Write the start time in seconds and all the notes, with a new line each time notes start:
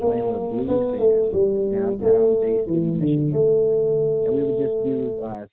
0.00 A#3
0.68 B3
0.98 A3
1.32 G3
2.01 A3
2.66 E3
2.99 D3
3.32 A3